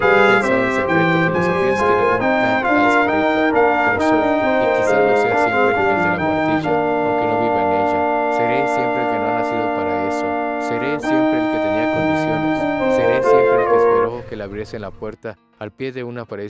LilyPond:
<<
  \new Staff \with { instrumentName = "trumpet" } { \time 4/4 \tempo 4 = 136 f''4 e''4 g''4 gis''4~ | gis''4 g''4 f''4 g''4 | f''4 g''2 f''4~ | f''2 g''4 f''4~ |
f''1~ | f''1~ | f''4 g''2.~ | g''2 f''8. dis''16 cis''4 | }
  \new Staff \with { instrumentName = "horn" } { \time 4/4 b'4 c''2.~ | c''2~ c''8 ais'4.~ | ais'2 c''2 | ais'1~ |
ais'1~ | ais'1~ | ais'1~ | ais'4 c''2 ais'4 | }
  \new Staff \with { instrumentName = "trombone" } { \time 4/4 gis'4 g'2. | f'4 dis'4 f'4 dis'4 | d'4 dis'2. | d'8 c'8 d'4 dis'4 d'4~ |
d'1~ | d'1~ | d'4 dis'2.~ | dis'2 f'2 | }
  \new Staff \with { instrumentName = "tuba" } { \time 4/4 g4 c'4 e4 f8 g8 | gis8 ais8 c'4 d'4 dis'4 | ais4 dis'8 d'8 c'8 ais8 gis4 | ais8 gis8 g8 f8 dis4 ais4~ |
ais1~ | ais1~ | ais4 dis'2 dis4 | dis'8 d'8 c'8 ais8 a4 ais4 | }
>>